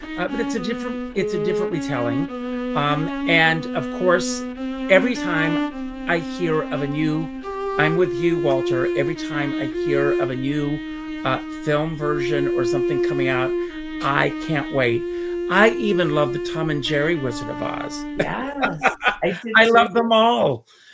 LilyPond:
\new Staff \with { instrumentName = "viola" } { \time 4/4 \tempo 4 = 105 dis'8 cis'8 b4 gis4 cis'4 | b4 cis'4 b2 | c'4 d'4 c'2~ | c'4 g'4 f'2 |
dis'4 f'4 dis'2~ | dis'4 f'2. | dis'2 f'2~ | f'4. dis'8 d'2 | }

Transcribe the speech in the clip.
uh, but it's a different it's a different retelling. Um, and of course, every time I hear of a new, I'm with you, Walter. Every time I hear of a new uh, film version or something coming out, I can't wait. I even love the Tom and Jerry Wizard of Oz. Yes, I, I love them all.